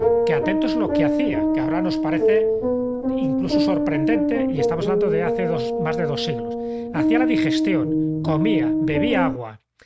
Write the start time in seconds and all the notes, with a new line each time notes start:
0.00 A#3
0.42 D#4
0.88 D4
1.32 D#4
2.19 A3
2.61 B3
3.03 C4
3.49 D4
3.93 D#4
4.13 D4
4.33 C4
4.57 A#3
4.80 G#3
5.22 A#3
6.95 D#4
7.82 D#3
8.24 D#4
8.93 D4
9.10 C4